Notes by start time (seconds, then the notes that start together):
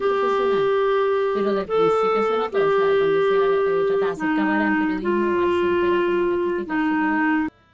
0.00 G4
1.67 A4
2.52 G4
4.16 D#4
5.01 F4
6.66 D#4